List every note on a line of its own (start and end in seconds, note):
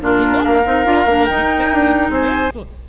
0.00 0.42 A#2
0.00 0.63 D4
0.00 0.43 F4
0.00 0.43 A#4
0.43 0.65 A#3
0.43 2.11 A#4
0.43 1.25 F5
0.65 0.85 C4
0.65 0.84 D#4
0.84 1.05 D4
0.84 1.05 F4
1.05 1.26 A#3
1.05 1.28 D4
1.25 2.51 D#4
1.25 1.71 D#4
1.25 2.09 G5
1.72 2.09 D4
2.09 2.51 C4
2.09 2.51 C5
2.09 2.51 G#5